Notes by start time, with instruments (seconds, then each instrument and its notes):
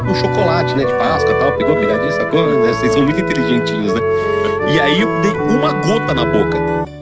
0.00 tuba B2, trombone D4, horn F#4, trumpet B4
0.79 tuba B3, trombone F#4, horn B4, trumpet D5
1.16 tuba A3
1.55 tuba G#3, trombone E4, trumpet E5
1.92 trumpet D5
2.32 tuba A3, horn A4, trumpet C#5
3.06 tuba E3, horn G#4, trumpet B4
3.83 tuba A3, horn A4, trumpet C#5
4.20 tuba G#3
4.59 tuba F#3, trombone D4, trumpet D5
4.97 tuba E3, trombone E4, trumpet C#5
5.33 tuba D3, trombone F#4, trumpet B4
6.10 tuba E3, trombone E4, horn G#4
6.50 trombone D4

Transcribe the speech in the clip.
com chocolate, né? De Páscoa e tal. Pegou a pegadinha, sacou? Né? Vocês são muito inteligentinhos, né? E aí eu dei uma gota na boca.